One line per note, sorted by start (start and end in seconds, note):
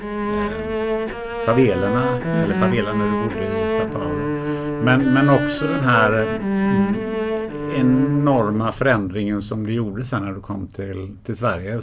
0.00 0.51 G#3
0.51 1.07 A3
1.11 1.65 A#3
1.65 2.20 B3
2.23 2.48 E3
2.48 2.74 F#3
2.74 3.29 G#3
3.33 3.88 A3
3.88 4.99 D3
5.03 5.57 D4
5.57 5.84 C#4
5.84 6.11 B3
6.13 6.40 A3
6.40 6.94 G3
6.94 7.48 A3
7.48 8.59 D3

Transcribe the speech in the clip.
eh, favelerna, mm. eller favelan när du bodde i Sao Paulo. Men, men också den här mm, enorma förändringen som det gjorde sen när du kom till, till Sverige.